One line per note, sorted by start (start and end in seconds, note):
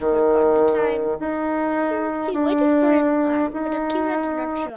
0.00 1.18 D#3
1.19 2.33 D#4
2.33 3.50 D4
3.52 4.70 D#4